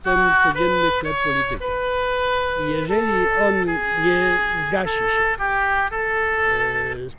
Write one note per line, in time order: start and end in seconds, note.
0.04 0.54 F#4
0.54 1.04 B4
1.04 1.56 C#5
1.60 2.88 B4
2.88 3.66 A4
3.66 4.84 G#4
4.84 5.37 A4
5.38 5.90 G4
5.90 6.95 A4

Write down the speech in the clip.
ten codzienny chleb polityka. I jeżeli on nie zgasi się e, z